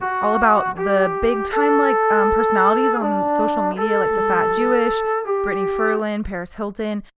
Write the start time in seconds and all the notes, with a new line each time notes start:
0.00 F#4
0.76 G4
1.51 A4
3.01 D4
3.76 A4
5.25 G4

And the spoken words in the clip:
all about the big time like um personalities on social media like the Fat Mm. Jewish, Brittany Furlan, Paris Hilton,